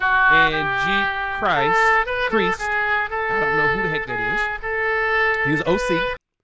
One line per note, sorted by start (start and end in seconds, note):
0.00 0.50 F#4
0.50 1.53 G4
1.54 2.06 A4
2.06 2.30 B4
2.30 2.55 A4
2.58 3.09 G#4
3.09 4.07 A4
4.07 4.58 G#4
4.62 5.65 A4
5.65 6.16 B4